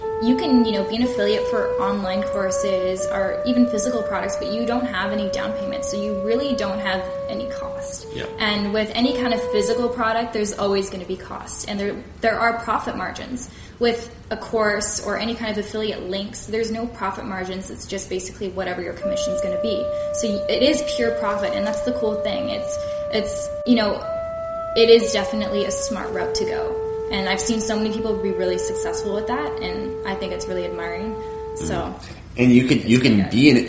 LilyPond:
\new Staff \with { instrumentName = "horn" } { \time 4/4 \tempo 4 = 60 a'4 b'4 cis''4 d''4~ | d''4 cis''2. | a'4 b'4 a'2~ | a'1~ |
a'2. d''4~ | d''1 | e''4 cis''4 a'2~ | a'1 | }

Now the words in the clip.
you can you know be an affiliate for online courses or even physical products but you don't have any down payment so you really don't have any cost yep. and with any kind of physical product there's always going to be costs and there there are profit margins with a course or any kind of affiliate links there's no profit margins it's just basically whatever your commission is going to be so it is pure profit and that's the cool thing it's it's you know it is definitely a smart route to go and I've seen so many people be really successful with that, and I think it's really admiring. So, mm-hmm. and you can you can be in it.